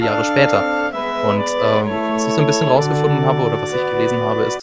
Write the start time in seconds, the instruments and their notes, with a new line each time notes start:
0.00 double bass D4, horn D4, saxophone A4, clarinet F5
0.48 double bass C4
0.92 double bass G#3, horn B3, saxophone B4, clarinet E5
1.37 clarinet D5
1.84 double bass A3, horn E4, saxophone A4, clarinet C#5
2.76 double bass D3, horn F#4, clarinet D5
3.70 double bass B3, saxophone B4